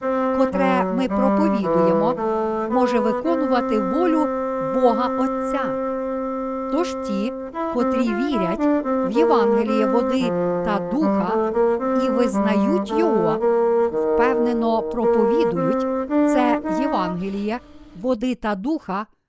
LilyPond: \new Staff \with { instrumentName = "bassoon" } { \time 4/4 \tempo 4 = 112 c'4 fis4 g4 e4 | a4 b4 c'2~ | c'1~ | c'2 e'8 c'8 f'8 e'8 |
d'8 c'8 ais4 c'4 f4~ | f8 g8 a8 ais8 c'4 g4 | a4 ais4 dis2 | ais4 c'4 d'4 dis'4 | }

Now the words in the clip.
котре ми проповідуємо, може виконувати волю Бога Отця. Тож ті, котрі вірять в Євангеліє води та духа і визнають Його, впевнено проповідують це Євангеліє, води та духа